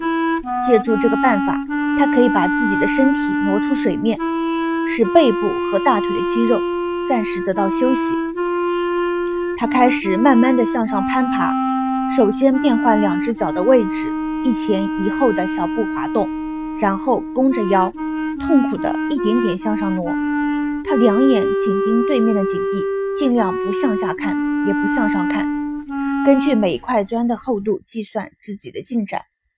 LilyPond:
\new Staff \with { instrumentName = "clarinet" } { \time 4/4 \tempo 4 = 72 e'8 b8 cis'4 d'2~ | d'4 e'4 f'2~ | f'4 e'4 f'4. d'8 | e'4 c'2 d'4 |
dis'1~ | dis'4 f'8 dis'8 cis'8 dis'8 f'8 dis'8 | d'4 g'2. | fis'4 d'2 cis'4 | }